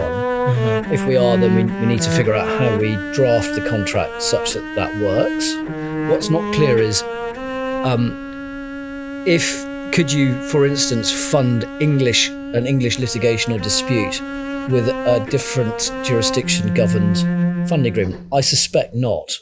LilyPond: \new Staff \with { instrumentName = "cello" } { \time 4/4 \tempo 4 = 106 b4 a8 g8 fis4 g8 e8 | a4 d'2 ais4 | dis'2 dis4 gis4 | ais4 c'4 cis'2~ |
cis'1~ | cis'2. ais4 | c'4 cis'4 c'4 ais4 | c'4 f2. | }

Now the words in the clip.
one. Mhm. If we are, then we, we need to figure out how we draft the contract such that that works. What's not clear is um, if could you, for instance, fund English an English litigation or dispute with a different jurisdiction governed funding agreement? I suspect not